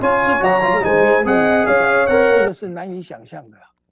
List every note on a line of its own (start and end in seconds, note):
0.00 0.41 C#4
0.00 0.39 F4
0.00 0.83 C#5
0.00 0.43 G#5
0.39 0.82 F#3
0.39 0.60 F#4
0.39 0.84 A#5
0.61 0.81 F4
0.81 1.24 G#3
0.81 1.23 D#4
0.81 1.26 C5
0.81 1.25 G#5
1.24 1.66 C4
1.24 2.07 G#4
1.24 1.67 D#5
1.24 1.66 F#5
1.66 2.08 C#4
1.66 2.48 C#5
1.66 2.06 F5
2.06 2.29 C4
2.06 2.48 A#4
2.06 2.48 F#5
2.29 2.48 A#3